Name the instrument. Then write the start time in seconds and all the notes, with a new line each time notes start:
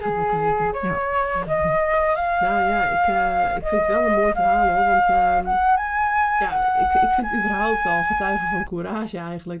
flute
0.00 G#4
0.73 C#5
1.47 D#5
2.15 F5
3.62 D#5
4.34 F5
5.44 F#5
5.76 G#5
6.49 F#5
7.22 G#5